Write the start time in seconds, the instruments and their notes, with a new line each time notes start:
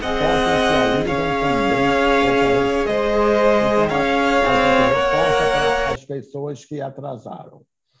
0.00 cello C4, viola G#4, violin D#5 F#5
1.05 cello C#4, violin C#5 F5
2.86 cello G#3, violin C5 D#5
3.88 cello C#4, violin C#5 F5
4.45 cello C4
4.91 cello A#3, viola A#4, violin F#5